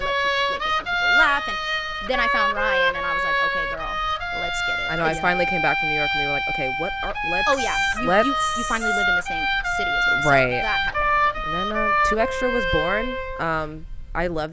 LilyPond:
\new Staff \with { instrumentName = "oboe" } { \time 4/4 \tempo 4 = 143 cis''4. dis''8 f''4 dis''4~ | dis''4 cis''4 c''4 cis''4~ | cis''4 dis''4 f''2 | g''1~ |
g''4 gis''4 g''4 dis''4~ | dis''4 f''4 g''4 f''4~ | f''4 g''4 d''4 dis''4 | d''4 c''2. | }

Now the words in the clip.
love people like making people laugh and then i found riayn and i was like okay girl let's get it I know. I finally came back from New York and we were like, okay, what are let's? oh yeah you, you let's, you finally lived in the same city as me so Right. that had to happen And then uh, Two Extra was born. Um, I love